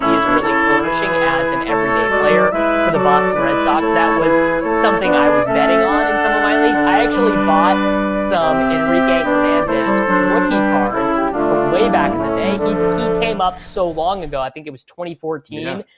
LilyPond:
<<
  \new Staff \with { instrumentName = "flute" } { \time 4/4 \tempo 4 = 143 cis''2 b'2 | cis''4 d''4 e''4 d''4~ | d''4 cis''4 b'4 cis''4 | d''4 e''4 fis''2~ |
fis''4 d''2. | e''2 d''4 c''4~ | c''4 b'4 a'8 g'8 f'4 | e'2 d'2 | }
  \new Staff \with { instrumentName = "oboe" } { \time 4/4 e'4 a'4 gis'2 | a'2 b'4 a'4 | b'4 a'4 gis'4 a'4 | fis'8 gis'8 a'2.~ |
a'4 b'2. | g'2. a'4~ | a'4 g'4 e'4 d'4~ | d'4 cis'4 a2 | }
  \new Staff \with { instrumentName = "clarinet" } { \time 4/4 cis'8 d'8 e'2.~ | e'4 fis'4 e'4 fis'4 | e'1 | d'4 cis'4 d'2~ |
d'1 | c'2 d'4 e'4 | d'2 e'4 a4 | ais4 a8 g8 f2 | }
  \new Staff \with { instrumentName = "bassoon" } { \time 4/4 a,8 b,8 cis8 d8 e2 | a4 gis8 fis8 gis4 fis4 | gis4 a4 e4 a4 | b4 a4 d'2 |
d4 g2. | c4 c'4 b4 a8 g8 | fis4 g4 cis4 d4 | g,4 a,4 d2 | }
>>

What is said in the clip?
He is really flourishing as an everyday player for the Boston Red Sox. That was something I was betting on in some of my leagues. I actually bought some Enrique Hernandez rookie cards from way back mm. in the day. He he came up so long ago. I think it was 2014 yeah.